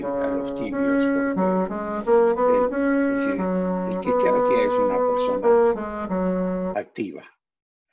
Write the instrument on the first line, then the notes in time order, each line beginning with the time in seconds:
bassoon
0.00 C#3
0.70 C#4
1.35 F#3
1.69 G#3
2.05 A#3
2.35 B3
2.69 C#4
3.37 F#3
4.04 B3
5.41 A#3
5.74 G#3
6.08 F#3